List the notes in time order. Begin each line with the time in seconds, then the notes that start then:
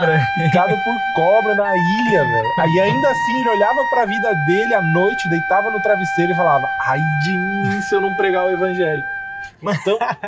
0.00 G5
1.63 A5
2.43 A#5
4.05 G5